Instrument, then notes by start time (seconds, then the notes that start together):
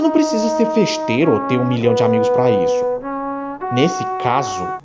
trombone
0.00 D#4
1.20 C#4
1.81 B3
3.00 C#4
3.60 F#4